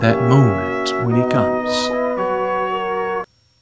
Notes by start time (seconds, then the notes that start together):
0.00 A#3 C#4 G4 E5
0.57 F#4
1.09 B3 D#4 D#5
1.63 B4
1.91 E4
2.16 F#3 F#4 C#5
2.71 A#4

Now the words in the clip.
that moment, when He comes,